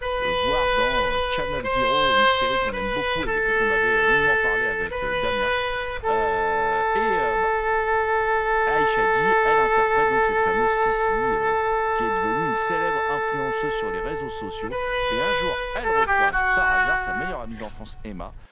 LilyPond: \new Staff \with { instrumentName = "oboe" } { \time 4/4 \tempo 4 = 110 b'2. c''4~ | c''4 b'4 a'2~ | a'4 b'2 a'4~ | a'1~ |
a'1~ | a'1~ | a'2. b'4~ | b'4 a'8 g'8 fis'2 | }